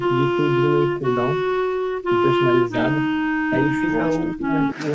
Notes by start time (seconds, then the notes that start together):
0.00 F4
1.01 F#4
2.03 F4
2.69 D#4
4.38 C#4